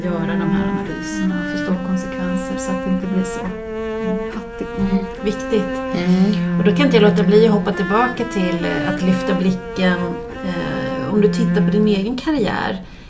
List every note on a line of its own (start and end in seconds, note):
0.00 0.85 G3
0.87 1.29 D#4
1.29 1.72 D4
1.75 3.02 C4
3.02 3.45 A#3
3.47 4.32 A3
4.34 5.17 A#3
5.17 6.02 C4
6.02 7.73 F3
7.73 8.15 F4
8.17 8.59 E4
8.59 9.00 D4
9.00 9.42 C4
9.43 10.29 A#3
10.34 11.14 C4
11.14 12.00 F3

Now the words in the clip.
göra de här analyserna och förstå konsekvenser så att det inte blir så mm. hattigt. Mm. Viktigt. Mm. Och då kan inte jag låta bli att hoppa tillbaka till eh, att lyfta blicken. Eh, om du tittar på din egen karriär,